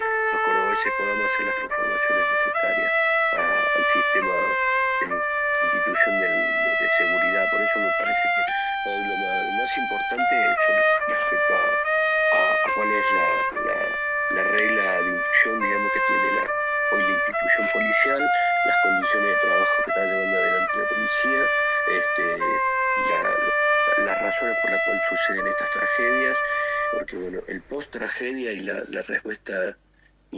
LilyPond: \new Staff \with { instrumentName = "trumpet" } { \time 4/4 \tempo 4 = 71 a'4 c''4 d''4 e''4 | d''4 c''4 d''4 e''4~ | e''4. f''8 g''2 | f''8 dis''8 d''4 dis''4 c''4 |
d''2~ d''8 c''4 d''8~ | d''8 e''4 f''4 d''4 e''8~ | e''8 d''2 c''4 d''8~ | d''8 e''4. d''2 | }